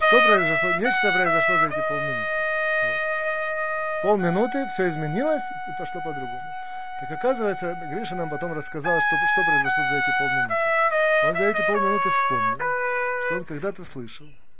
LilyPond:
\new Staff \with { instrumentName = "trumpet" } { \time 4/4 \tempo 4 = 143 dis''4 e''4 fis''4 e''4 | dis''1~ | dis''2 fis''2~ | fis''1~ |
fis''1~ | fis''4 gis''2 fis''4~ | fis''4 e''4 dis''4 e''8 dis''8 | cis''2 b'2 | }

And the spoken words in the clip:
Что произошло? Нечто произошло за эти полминуты. Вот. Полминуты, все изменилось и пошло по-другому. Так оказывается, Гриша нам потом рассказал, что, что произошло за эти полминуты. Он за эти полминуты вспомнил, что он когда-то слышал